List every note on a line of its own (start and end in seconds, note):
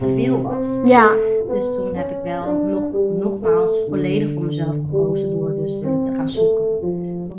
0.00 0.48 C3
0.49 0.96 C4
0.96 1.45 A3
1.48 1.95 B3
1.95 2.44 C#4
2.44 2.92 D4
2.92 3.41 G3
3.42 3.87 A3
3.87 4.84 D3
4.91 5.84 G3
5.84 6.33 C4
6.35 6.81 A3
6.81 7.30 F3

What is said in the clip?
te veel was. Ja, Dus toen heb ik wel nog, nogmaals volledig voor mezelf gekozen door dus hulp te gaan zoeken. Door